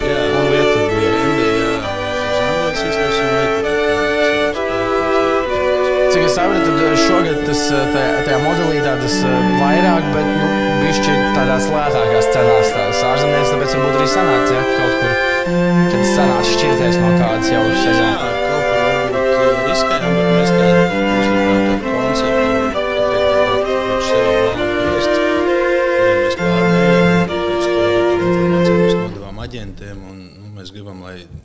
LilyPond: <<
  \new Staff \with { instrumentName = "violin" } { \time 4/4 \tempo 4 = 66 d''4 e''4 g''2 | fis''4 e''4 d''4 e''4 | fis''2 a''4 g''4~ | g''4 f''2 e''4 |
g''4 a''2 g''4 | f''4 e''4 f''2 | e''4 d''4 dis''4 d''4 | c''4 f''4 d''4 c''4 | }
  \new Staff \with { instrumentName = "violin" } { \time 4/4 a'2 d''4 e''4 | d''4 b'2 a'4~ | a'2. b'4~ | b'4 c''4 d''4 c''4~ |
c''1 | d''4 c''8 e''8 d''8 c''8 b'4 | c''4 d''4 c''4 f'4~ | f'4 c''4 ais'4. a'8 | }
  \new Staff \with { instrumentName = "viola" } { \time 4/4 fis'4 e'4 b'4 a'4~ | a'4 g'4 fis'4 e'4 | d'1~ | d'4 a'4 g'2~ |
g'4 f'2 e'4 | g'2 a'4 d'4 | c'4 g'4. a'8 ais'4~ | ais'4 a'4 f'2 | }
  \new Staff \with { instrumentName = "cello" } { \time 4/4 d'4 cis'4 b4 cis'4 | d'4 e'4 b4 cis'4 | d'2 fis4 g4~ | g4 a4 b4 c'8 d'8 |
e'8 f'8 f8 g8 a8 f8 c'4 | b4 c'4 f4 g4 | a4 b4 c'4 d'8 dis'8 | f'4 f4 ais4 f4 | }
>>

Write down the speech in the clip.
jā. un Lietuva. Kendi, jā, uz, uz Anglijas izlases un Lietuvēt, jā, Saravs skaitā uz Lietuvas izlases. Cik es sapratu, tad šogad tas tajā, tajā modelī tādas vairāk, bet nu, bišķi tādās lētākās cenās tās ārzemnieces, tāpēc varbūt arī sanāca, ja kaut kur. Kad sanāca šķirties no kādas jau nu, sezonas. Jā, kaut kur varbūt riskējām, bet mēs tādu uzlikām tādu konceptu, kā teikt, tādu priekš sevi mālu griezts, kuriem mēs pārnējam. Līdz to arī to informāciju mēs nodevām aģentiem. Un, nu, mēs gribam, lai